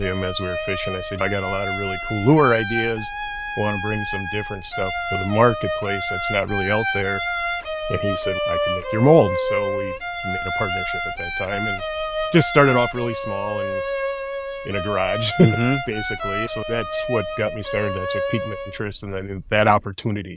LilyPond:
\new Staff \with { instrumentName = "violin" } { \time 4/4 \tempo 4 = 102 dis''2 f''2 | g''4 gis''2. | f''4 dis''4 f''4 g''4 | f''4 dis''4 d''4 c''4~ |
c''4 f''2 g''8 f''8 | dis''4 f''4 cis''2~ | cis''4 dis''4 f''4 fis''8 e''8 | dis''2 cis''2 | }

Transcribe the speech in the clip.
him as we were fishing, I said, I got a lot of really cool lure ideas. I want to bring some different stuff to the marketplace that's not really out there. And he said, I could make your mold. So we made a partnership at that time and just started off really small and in a garage, mm-hmm. basically. So that's what got me started. That's what piqued my interest. And then that opportunity